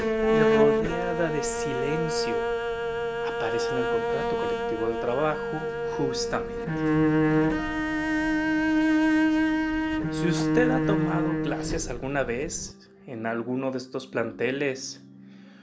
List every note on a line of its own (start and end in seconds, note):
0.00 0.83 A3
0.87 6.67 A#3
6.67 7.50 D#3
7.50 10.00 D#4
10.03 11.70 D#3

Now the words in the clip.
y rodeada de silencio aparece en el contrato colectivo de trabajo justamente. Si usted ha tomado clases alguna vez en alguno de estos planteles